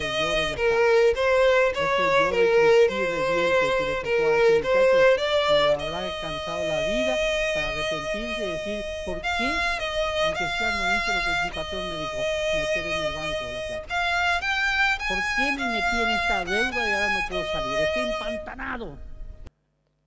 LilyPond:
\new Staff \with { instrumentName = "violin" } { \time 4/4 \tempo 4 = 104 dis''4 ais'4 c''4 cis''4 | ais'4 c''2 ais'4 | c''4 d''4 dis''2~ | dis''1 |
f''4 dis''4 f''2 | dis''1 | f''4 g''4 gis''4 f''4~ | f''8 fis''8 gis''4 dis''2 | }